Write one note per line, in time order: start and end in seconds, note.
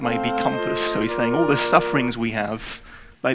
0.00 1.07 A3
0.00 0.54 C4
0.00 1.07 C5
0.00 0.50 F5
0.50 2.15 F4
0.50 1.04 D#5
1.05 2.14 A#3
1.05 2.14 A#4
1.05 2.12 D5